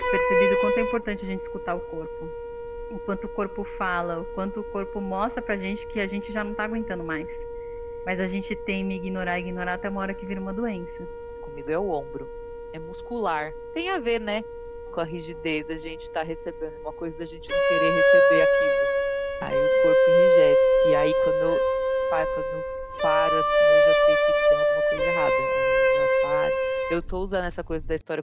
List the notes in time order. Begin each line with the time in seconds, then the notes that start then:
0.00 B4
0.98 A#4
17.49 C#5
19.50 C5
22.98 D5
24.98 C5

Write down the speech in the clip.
percebido o quanto é importante a gente escutar o corpo. O quanto o corpo fala, o quanto o corpo mostra pra gente que a gente já não tá aguentando mais. Mas a gente teme ignorar, ignorar até uma hora que vira uma doença. Comigo é o ombro. É muscular. Tem a ver, né? Com a rigidez da gente estar tá recebendo. Uma coisa da gente não querer receber aquilo, né? Aí o corpo enrijece. E aí quando eu, quando eu paro, assim, eu já sei que tem alguma coisa errada. Aí eu já paro. Eu tô usando essa coisa da história